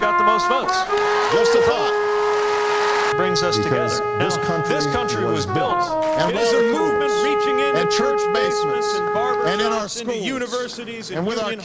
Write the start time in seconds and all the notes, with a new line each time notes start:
0.00 F4
0.65 F#4
0.88 G#4
1.30 A#4
1.75 G#4
5.47 F#4
5.69 F4
5.88 D#4
6.36 A#4
6.75 G#4